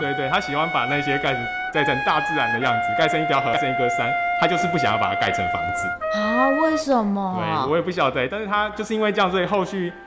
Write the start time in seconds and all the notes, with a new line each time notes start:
0.00 F#5
1.73 G#5
2.60 F5
6.00 D#5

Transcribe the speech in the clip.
对对，他喜欢把那些盖成盖成大自然的样子，盖成一条河，盖成一个山。他就是不想要把它盖成房子。啊？为什么？对，我也不晓得，但是他就是因为这样，所以后续